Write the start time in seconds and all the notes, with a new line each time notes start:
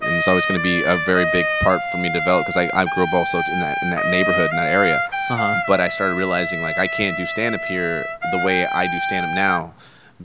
0.01 D#5
0.56 D5
1.13 D#5
1.69 F5
2.85 G5
3.96 D#5
4.51 F5
5.11 G5
5.37 F5
5.64 E5
8.21 F5
8.47 G5